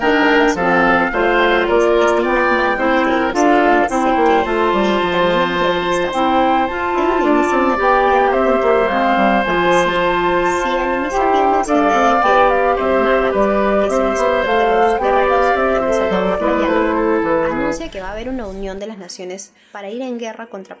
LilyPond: <<
  \new Staff \with { instrumentName = "flute" } { \time 4/4 \tempo 4 = 108 g''4 f''2 d''4 | g''2 f''4 g''4 | a''2. g''4 | a''2 g''4 e''4 |
f''4 gis''8. a''2~ a''16 | g''4 f''4 g''8 f''8 e''4 | d''4 e''4 f''4 g''8 f''8 | e''4 d''4 c''4 b'4 | }
  \new Staff \with { instrumentName = "oboe" } { \time 4/4 ais'4 a'4 c''4 ais'4 | d''4 c''8 ais'8 a'4 c''4~ | c''1~ | c''4 d''2 c''4~ |
c''1~ | c''4 d''2 c''4 | b'4 c''2 d''4~ | d''8 c''4 b'4 a'4 gis'8 | }
  \new Staff \with { instrumentName = "clarinet" } { \time 4/4 d'4 c'4 f'2~ | f'4 e'4 f'4 e'4 | f'2. e'4 | f'2 g'2 |
c'4 f'2. | g'4 a'4 g'2~ | g'2 a'4 g'4~ | g'8 a'4 e'2~ e'8 | }
  \new Staff \with { instrumentName = "bassoon" } { \time 4/4 dis4 f4 a4 ais4 | b4 c'4 d'4 c'8 ais8 | a8 g8 f2 c'4 | f'8 e'8 d'8 c'8 b4 c'8 ais8 |
gis8 g8 f2 f'4 | e'4 d'8 c'8 b4 c'4 | g4 c'8 b8 a4 b4 | c'4 fis8 gis8 a4 e4 | }
>>